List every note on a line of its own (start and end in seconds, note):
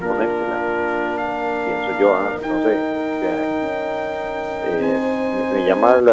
0.00 2.41 A#3
0.00 2.42 D4
0.00 1.20 F4
0.00 1.17 A#4
1.17 2.37 F5
1.24 4.79 A#4
2.41 3.60 D#4
2.41 6.00 D#4
2.41 4.81 G5
3.60 4.77 C#4
4.77 5.97 C4
4.77 5.99 C5
4.77 6.00 G#5